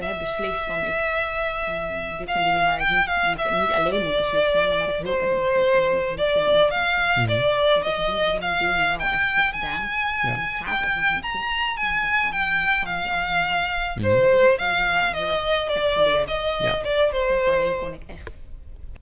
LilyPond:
\new Staff \with { instrumentName = "violin" } { \time 4/4 \tempo 4 = 107 e''1 | f''4 g''8 f''8 e''4 d''4~ | d''4 c''2 d''4 | f''4 d''4 dis''4 f''4 |
g''4 gis''2 g''4 | ais''4 gis''4 g''4 f''4~ | f''4 c''4 f''4 dis''4 | d''4 dis''4 d''8 c''4. | }